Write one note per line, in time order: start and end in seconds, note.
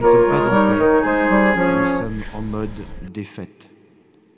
0.00 0.26 A#3
0.00 0.50 F4
0.00 1.01 A#4
0.00 1.05 C#5
0.26 0.49 G#3
0.49 0.75 G3
0.49 1.52 D#4
0.77 1.03 D#3
1.01 1.29 G#3
1.01 2.04 G#4
1.01 1.56 C5
1.29 1.54 G3
1.52 2.06 F3
1.52 2.03 C#4
1.52 2.08 C#5